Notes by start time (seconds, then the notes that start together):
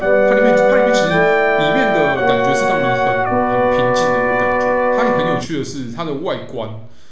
0.00 G3 B3 D5 F#5
1.10 A3 E4 G5
2.16 A#3 F#4 C#5 F#5
3.25 B3 B4 D5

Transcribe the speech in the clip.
它里面，它里面其实里面的感觉是让人很很平静的一个感觉。它很有趣的是，它的外观